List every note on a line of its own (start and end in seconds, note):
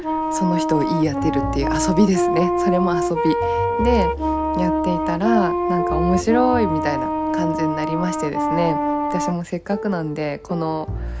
0.00 1.03 D#4
1.07 1.58 C#4
1.58 2.09 D#4
2.09 3.12 F4
3.12 4.15 A#4
4.16 5.19 D#4
5.19 6.22 F4
6.23 8.30 D#4
8.30 9.33 D4